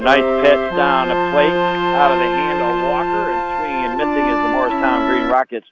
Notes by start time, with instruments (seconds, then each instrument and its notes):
0.00 bassoon C4, clarinet G4, oboe C5, flute E5
0.69 bassoon F3, clarinet F4, flute A5
3.28 bassoon F4
3.99 bassoon D4, oboe D5
4.64 bassoon C#4, clarinet E4, oboe E5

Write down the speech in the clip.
nice pitch down a plate out of the hand of Walker and swinging and missing is the Morristown Green Rockets